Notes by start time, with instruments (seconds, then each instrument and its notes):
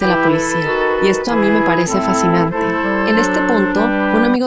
0.00 bassoon E3, clarinet E4, oboe G4, flute B4
0.30 oboe A4
0.62 bassoon D#3, clarinet F#4
1.26 bassoon E3, clarinet E4, oboe G#4
1.85 bassoon A2, clarinet C4, oboe E4, flute A4
2.50 bassoon A3, clarinet E4, oboe A4, flute C5
2.82 bassoon G3
3.13 bassoon F#3, clarinet D4
3.73 bassoon G3, oboe G4, flute B4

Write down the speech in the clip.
de la policía. Y esto a mí me parece fascinante. En este punto, un amigo